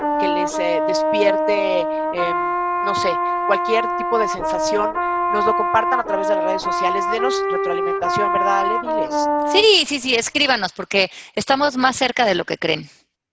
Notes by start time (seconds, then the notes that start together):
0.00 D4
0.52 D#4
2.16 F4
4.40 D#4
4.94 F4
6.06 D#4
6.64 F4
7.17 G4
8.03 F4
8.84 D#4
9.09 D4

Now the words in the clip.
que les eh, despierte, em, no sé, cualquier tipo de sensación, nos lo compartan a través de las redes sociales. Denos retroalimentación, ¿verdad, Ale? Diles. Sí, sí, sí, escríbanos porque estamos más cerca de lo que creen.